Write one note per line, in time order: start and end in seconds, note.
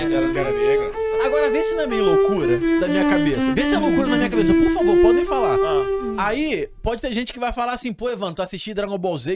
0.00 0.35 E4
0.35 0.43 F#4
0.43 0.91 G#4
0.93 1.89 A4
1.89 2.37 G4
2.41 2.60 F4
2.60 2.84 E4
2.85 3.33 D4
3.34 3.57 C4
3.57 3.81 D4
3.83 4.04 E4
4.04 4.28 D4
4.32 4.78 E4
4.78 5.26 F4
5.26 6.22 G4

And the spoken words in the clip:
Negra. Pantera Negra. Agora, vê se não é meio loucura da minha cabeça. Vê se é loucura da minha cabeça. Por favor, podem falar. Ah, Hum. Aí, pode ter gente que vai falar assim, pô, Evan, tu assisti Dragon Ball Z